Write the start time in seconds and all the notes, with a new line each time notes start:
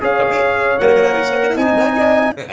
0.00 C#4 G#4 C#5 F5
0.78 A#3 A#4 F#5
1.54 C4 D#4 D#5 G#5